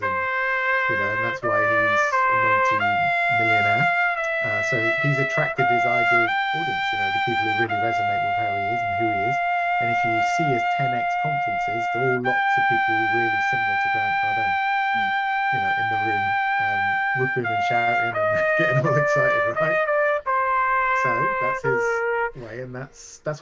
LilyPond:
\new Staff \with { instrumentName = "trumpet" } { \time 4/4 \tempo 4 = 86 c''2 d''4 c''4 | f''2 e''2 | f''4 g''2 f''4~ | f''1~ |
f''4. g''2~ g''8~ | g''1~ | g''4 f''4 dis''4 d''4 | dis''8 d''8 c''2 ais'4 | }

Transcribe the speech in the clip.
and you know and that's why he's a multi-millionaire uh, so he's attracted his ideal audience, you know, the people who really resonate with how he is and who he is. And if you see his 10x conferences, they're all lots of people who really similar to Grant Cardone, Mm. you know, in the room, um, whooping and shouting and getting all excited, right? So that's his way, and that's that's